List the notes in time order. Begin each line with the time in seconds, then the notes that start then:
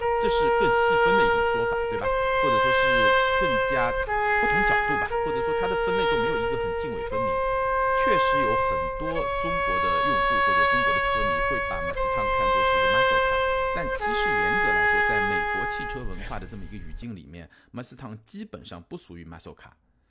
0.00 A#4
2.02 C5
4.07 G#4
5.10 A#4
7.10 C5
9.13 C#5
11.95 C5
14.00 G#4